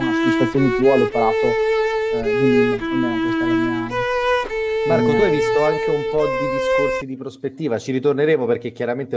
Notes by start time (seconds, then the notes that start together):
0.00 E4
0.56 F#4
0.83 G#4
1.11 A4
2.23 G#4
2.80 E4
3.89 B4
4.49 A4
6.18 C5